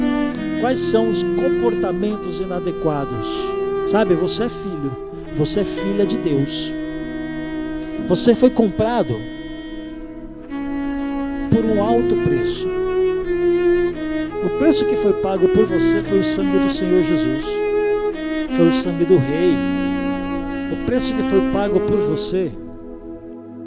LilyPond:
\new Staff \with { instrumentName = "viola" } { \time 4/4 \tempo 4 = 86 d'8 dis'8 f'2 g'4~ | g'2.~ g'8 dis'8~ | dis'1~ | dis'2. cis'4~ |
cis'8 dis'8 f'4 fis'4 f'4 | dis'8 gis'4. fis'8 e'8 dis'8 cis'8 | dis'4 gis'4 dis'8 c'8 cis'4~ | cis'2 c'4 gis4 | }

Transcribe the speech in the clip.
quais são os comportamentos inadequados? Sabe, você é filho, você é filha de Deus. Você foi comprado por um alto preço. O preço que foi pago por você foi o sangue do Senhor Jesus, foi o sangue do Rei, o preço que foi pago por você